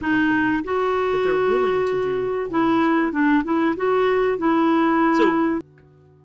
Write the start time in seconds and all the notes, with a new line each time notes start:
0.01 D#4
0.64 F#4
2.50 E4
3.12 D4
3.44 E4
3.76 F#4
4.38 E4